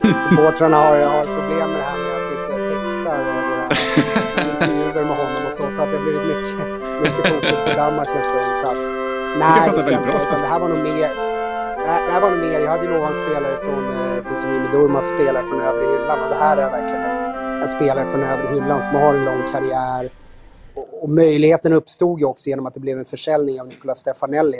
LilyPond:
<<
  \new Staff \with { instrumentName = "flute" } { \time 4/4 \tempo 4 = 97 g''4 f''4 e''4 d''4~ | d''4 c''4 e''4 fis''4~ | fis''4 d''2 e''4 | f''4 g''4 e''4. f''8 |
g''4 e''4 f''4 g''8 f''8 | e''4 d''2 c''4~ | c''4 d''4 e''4 f''4 | e''4 d''2 c''4 | }
  \new Staff \with { instrumentName = "oboe" } { \time 4/4 g'4 a'8 b'8 c''2 | b'4 g'4 c''4. b'8 | c''4 b'2 c''4~ | c''4 d''4 c''2 |
d''4 c''2 d''4~ | d''8 c''4. b'4 g'4 | a'4 ais'2 a'4 | g'4 a'4 g'2 | }
  \new Staff \with { instrumentName = "clarinet" } { \time 4/4 e'4 f'4 g'4 a'4 | g'8 f'8 e'4 a'4. g'8 | a'4 g'2. | a'4 g'2.~ |
g'2 a'4 g'4~ | g'8 a'16 ais'16 a'4 g'8 f'8 e'4 | f'2 g'4 c'4~ | c'4. b16 a16 b4 e'4 | }
  \new Staff \with { instrumentName = "bassoon" } { \time 4/4 c'8 b8 a4 g4 f4 | g4 c4 c'8 a8 d'4 | d4 g2 c'8 b8 | a4 b4 c'2 |
b4 c'4 a4 b4 | c'4 f4 g4 c4 | f4 ais4 a8 g8 a8 b8 | c'4 f4 g4 c4 | }
>>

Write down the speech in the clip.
Supportrarna har, har problem med det här med att vi inte textar eh, våra intervjuer med honom och så. Så att det har blivit mycket, mycket fokus på Danmark en stund. Så att, nej, det, jag inte det här var nog mer... Det här, det här, var nog mer, jag hade lovat en spelare från, eh, precis som Jimmy Durmas spelare från övre hyllan och det här är verkligen en, en spelare från övre hyllan som har en lång karriär. Och, och möjligheten uppstod ju också genom att det blev en försäljning av Nicolas Stefanelli